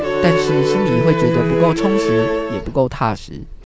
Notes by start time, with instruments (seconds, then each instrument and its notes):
0.00 cello D3, viola F#4, violin A4 C#5
0.45 violin B4
0.87 cello E3, viola E4
1.31 violin G#4
1.75 cello A3, violin A4 C#5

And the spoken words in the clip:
但是心里会觉得不够充实，也不够踏实。